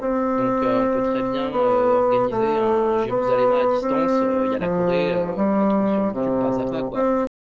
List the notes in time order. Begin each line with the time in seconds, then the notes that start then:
0.00 C4
1.51 B3
2.30 A3
3.08 B3
3.81 C4
4.59 F3
5.36 G3
6.13 C3
6.93 C4